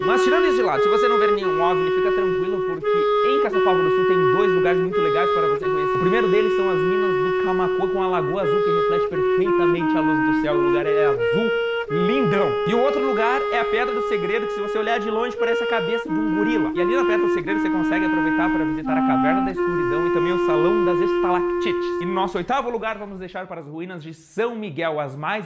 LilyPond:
\new Staff \with { instrumentName = "clarinet" } { \time 4/4 \tempo 4 = 86 fis'4 gis'4 fis'2 | gis'4 fis'2 gis'4 | fis'1 | gis'4 fis'8 f'8 dis'4 f'8 gis'8 |
ais'4 gis'2.~ | gis'2 ais'4 dis'4 | f'4 dis'2 c'4 | f'1 | }